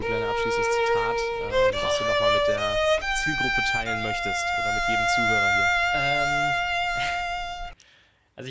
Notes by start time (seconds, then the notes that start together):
0.01 A#4
1.50 C5
1.72 D5
2.57 D#5
3.01 G5
3.85 F5